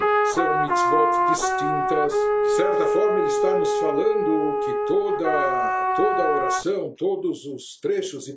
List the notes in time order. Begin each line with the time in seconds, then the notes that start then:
0.00 G#4
0.36 F#4
0.68 F4
1.41 F#4
2.10 G#4
5.23 F#4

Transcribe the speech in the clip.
são mitzvot distintas. De certa forma, ele está nos falando que toda, toda oração, todos os trechos e